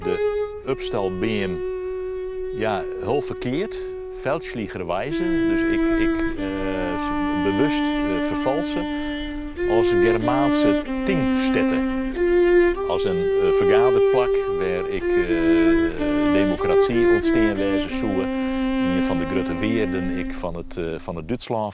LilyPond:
\new Staff \with { instrumentName = "viola" } { \time 4/4 \tempo 4 = 94 gis'4 fis'2.~ | fis'1 | e'2 d'2~ | d'2. f'4 |
d'4 c'2 f'4 | g'2.~ g'8 f'8 | e'4 d'4 g'8 f'8 e'8 d'8 | c'1 | }